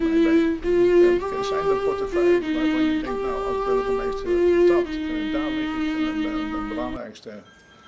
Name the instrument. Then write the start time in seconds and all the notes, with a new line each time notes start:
viola
0.00 E4
0.63 F4
1.20 G4
2.12 F4
2.41 D#4
3.05 G4
4.25 F4
4.85 D#4